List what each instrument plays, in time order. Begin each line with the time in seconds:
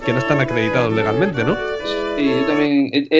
0.00 tuba C#4, horn E4, oboe A4, violin C#5
0.23 tuba D4
0.46 tuba E4, oboe G#4, violin B4
0.65 tuba E3, horn D4
0.87 tuba F#3, horn C#4, violin A4, oboe A4
1.15 oboe G#4
1.32 tuba B3, horn D4, oboe F#4, violin D5
1.53 tuba A3, horn F#4
1.78 tuba G#3, horn E4, oboe B4
2.23 tuba A3, oboe A4, violin C#5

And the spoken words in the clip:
que no están acreditados legalmente, ¿no? Sí, yo también